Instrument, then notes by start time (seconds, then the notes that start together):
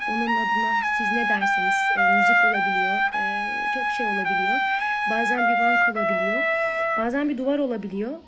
trumpet
0.00 G#5
0.27 A#5
0.82 G#5
1.40 G5
1.97 F5
2.53 G5
3.12 G#5
4.25 G5
4.80 G#5
5.36 F5
5.95 E5